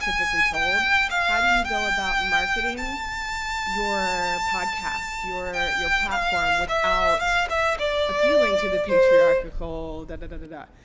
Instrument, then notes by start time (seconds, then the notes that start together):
violin
0.00 G#5
0.53 G5
1.10 F5
1.64 G5
2.77 A5
5.53 G5
6.11 F5
6.68 E5
7.19 F5
7.49 E5
7.78 D5
8.88 C5